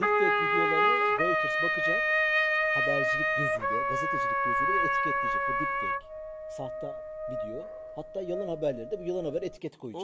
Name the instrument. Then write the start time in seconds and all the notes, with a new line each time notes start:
trumpet
0.01 G#4
1.17 D#5
3.61 C#5
6.01 D#5